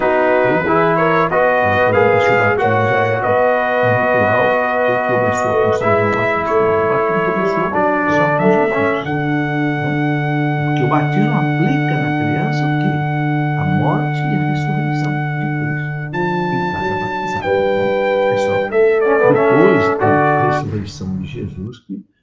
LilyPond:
<<
  \new Staff \with { instrumentName = "trumpet" } { \time 4/4 \tempo 4 = 93 b'4. cis''8 dis''4 f''4 | fis''4 dis''2.~ | dis''4 e''4 cis''2 | d''4 e''4 fis''2~ |
fis''1~ | fis''1~ | fis''4 a''2 g''4~ | g''4 e''8 d''8 e''4 d''4 | }
  \new Staff \with { instrumentName = "horn" } { \time 4/4 fis'4 gis'8 ais'8 b'2 | cis''4 b'2.~ | b'2 a'2~ | a'1~ |
a'1~ | a'1~ | a'2. b'4~ | b'4 a'2. | }
  \new Staff \with { instrumentName = "trombone" } { \time 4/4 dis'4 e'4 fis'4 gis'4 | fis'1~ | fis'4 e'2. | d'4. cis'8 d'2~ |
d'1~ | d'1~ | d'1~ | d'4. cis'16 b16 cis'4 fis'4 | }
  \new Staff \with { instrumentName = "tuba" } { \time 4/4 b4 e4 b4 ais8 gis8 | ais4 b2.~ | b8 a8 gis4 a4. g8 | fis8 d8 a4 d2~ |
d1~ | d1~ | d4 f4 fis4 g4~ | g4 a2 d4 | }
>>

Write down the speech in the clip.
Ok? Ela pergunta se o batismo já era um ritual ou começou com São João Batista. Não, o batismo começou só com Jesus. Né? Porque o batismo aplica na criança o quê? A morte e a ressurreição de Cristo em cada batizado. Então, é só depois da ressurreição de Jesus que